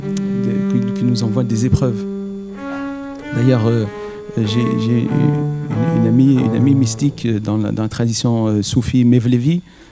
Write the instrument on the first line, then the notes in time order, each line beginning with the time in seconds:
double bass
0.00 G3
2.55 C#4
3.21 D4
3.82 G#3
4.46 A3
5.09 D3
5.74 E3
6.39 A2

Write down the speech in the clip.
euh, qui, nous envoie des épreuves. D'ailleurs, j'ai une, amie, mystique dans la, tradition soufie Mevlevi